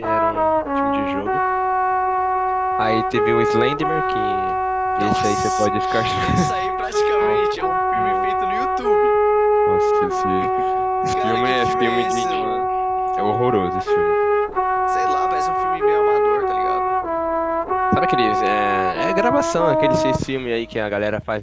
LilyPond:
\new Staff \with { instrumentName = "trombone" } { \time 4/4 \tempo 4 = 95 e'8 dis'8 cis'4 fis'2~ | fis'4 gis'4 fis'2~ | fis'2. gis'4 | fis'2 gis'2 |
fis'1~ | fis'2 gis'4 fis'4~ | fis'4 gis'4 fis'4 e'4 | fis'2 e'4 dis'4 | }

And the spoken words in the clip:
era um filme de jogo. Aí teve o Slenderman, que Esse aí você pode descartar. Esse aí praticamente é um filme Nossa. feito no YouTube. Nossa, esse, esse Cara, filme é filme filme é esse, de. mano? É horroroso esse filme. Sei lá, parece um filme meio amador, tá ligado? Sabe aqueles. É, é gravação, aqueles filme aí que a galera faz